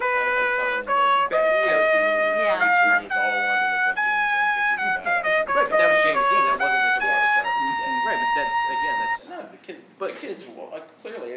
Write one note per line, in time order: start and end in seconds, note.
0.00 0.86 B4
0.87 1.31 C#5
1.32 2.59 D#5
2.59 3.03 F5
3.09 3.95 F#5
3.95 4.77 G#5
4.77 4.99 F#5
5.04 5.23 F5
5.23 5.45 D#5
5.47 5.69 C#5
5.71 6.14 D#5
6.14 6.57 C#5
6.59 7.00 F#5
7.00 7.43 G#5
7.44 9.19 A#5